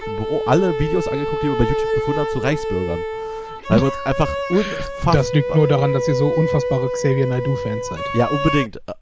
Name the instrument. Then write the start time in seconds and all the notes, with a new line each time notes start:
violin
0.00 A4
3.63 C#5
5.07 B4
7.96 C#5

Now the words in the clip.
im Büro alle Videos angeguckt, die wir bei YouTube gefunden haben zu Reichsbürgern. Weil wir uns einfach unfassbar... Das liegt nur daran, dass ihr so unfassbare Xavier Naidoo-Fans seid. Ja, unbedingt.